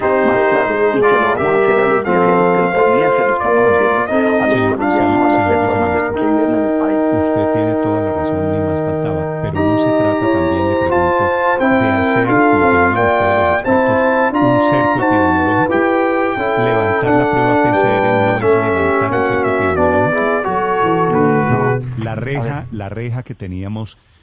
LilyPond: <<
  \new Staff \with { instrumentName = "trumpet" } { \time 4/4 \tempo 4 = 88 c''4. d''8 e''4 f''4~ | f''4 d''4 dis''4 f''4~ | f''4 g''2.~ | g''2 ais''2 |
a''4 g''4 f''4 g''4 | a''4 ais''4 a''4 g''4~ | g''4 fis''4 g''4 e''4 | fis''8 e''8 d''4 cis''4 b'4 | }
  \new Staff \with { instrumentName = "horn" } { \time 4/4 g'4 gis'4 ais'4 a'4 | c''4 ais'4 a'8 g'8 f'4 | ais'1~ | ais'2 dis''4 cis''8 c''8~ |
c''4. ais'8 a'4 d''4 | c''4 d''4 c''8 b'4. | a'2 b'4 a'8 g'8 | fis'4. gis'8 a'4. gis'8 | }
  \new Staff \with { instrumentName = "trombone" } { \time 4/4 dis'4. f'8 g'4 c'4 | f'2 dis'4 d'4~ | d'4 dis'2.~ | dis'2 g'2 |
f'4 e'4 f'2 | e'4 f'4 fis'4 g'4 | e'4 d'2 cis'4~ | cis'4 d'8 e'8 fis'2 | }
  \new Staff \with { instrumentName = "tuba" } { \time 4/4 c'8 ais8 gis4 g4 f4 | a4 ais4 c'4 d'4 | ais4 dis'2. | dis2 dis'4 e'4 |
f'4 c'4 d'8 c'8 ais4 | c'4 d'4 dis'4 e'4 | cis'4 d'4 g4 a4 | ais4 b4 fis8 e8 d8 b,8 | }
>>